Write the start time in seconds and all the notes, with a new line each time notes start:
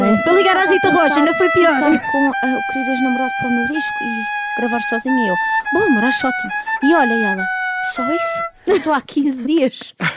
0.00 E5
0.59 G5
1.15 E5
1.72 F#5
2.02 A5
2.32 G5
3.73 G#5
5.06 A5
5.64 G#5
6.19 F#5
6.48 G#5
6.65 A5
6.81 G#5
7.37 F#5
7.95 E5